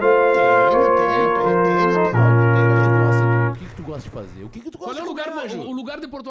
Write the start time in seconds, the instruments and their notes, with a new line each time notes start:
0.00 tuba A3, trombone F4, horn C5, trumpet F5
0.72 tuba A#3, trumpet C#5
1.07 horn A#4
1.43 tuba F3, trumpet C5
1.77 horn A4
1.94 trombone D#4
2.12 tuba A#2, trombone C#4, horn F4, trumpet A#4